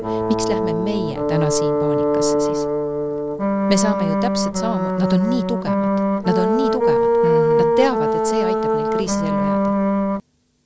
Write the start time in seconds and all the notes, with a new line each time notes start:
0.00 A2
1.14 D3
3.38 G3
4.52 F#3
5.64 G3
6.23 A3
6.78 A#3
7.89 A3
9.06 G3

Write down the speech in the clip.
miks lähme meie täna siin paanikasse siis? Me saame ju täpselt samamoodi, nad on nii tugevad, nad on nii tugevad mm, -hmm. nad teavad, et see aitab neil kriisis ellu jääda.